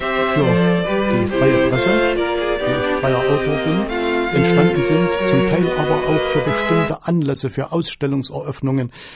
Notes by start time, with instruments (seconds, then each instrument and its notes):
0.00 cello C4, viola G4, violin C5 E5
0.40 cello F3, viola A4, violin D5
0.83 cello G3, viola G4, violin B4
1.09 viola F4
1.29 cello C3, viola E4, violin G4 C5
1.71 cello A3, viola F4, violin C5 F5
2.15 cello A#3, violin A#4 D5
2.39 violin G#4
2.58 cello B3, viola D#4, violin G4
2.82 viola D4
3.01 viola C4, cello C4, violin D#5
3.44 cello A#3
3.86 cello A3, violin F4 F5
4.29 cello F3, viola F4, violin A4
4.74 cello A#3, violin A#4 C#5
5.19 cello F#3, viola F#4
5.60 cello B3, violin B4 D#5
6.03 cello A#3
6.44 cello G#3, viola G#4, violin E5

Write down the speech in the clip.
für die freie Presse, wo ich freier Autor bin, entstanden sind, zum Teil aber auch für bestimmte Anlässe, für Ausstellungseröffnungen,